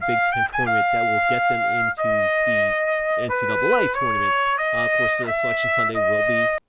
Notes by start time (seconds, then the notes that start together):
0.00 F5
0.31 G5
0.52 G#5
0.66 F5
1.97 D#5
3.28 B4
3.94 C#5
4.57 D#5
5.26 E5
5.94 D#5